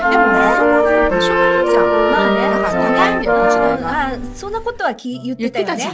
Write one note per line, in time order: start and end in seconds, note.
0.00 0.56 A3
0.00 0.55 C4
0.00 0.80 F4
0.00 0.29 F5
0.30 0.57 D#5
0.55 1.11 A#3
0.55 0.82 D4
0.55 1.09 D5
0.84 1.10 D#4
0.84 1.09 G4
1.09 1.64 F3
1.09 2.15 F4
1.09 1.63 A4
1.09 1.63 C5
1.63 1.89 A#3
1.63 2.71 A#4
1.63 2.14 D5
1.89 2.15 A3
2.14 2.69 G3
2.14 2.69 G4
2.14 3.21 D#5
2.70 3.23 F3
2.70 3.24 C4
2.70 3.24 A4
3.23 3.77 A#3
3.23 3.78 A#3
3.23 3.80 F4
3.23 3.77 D5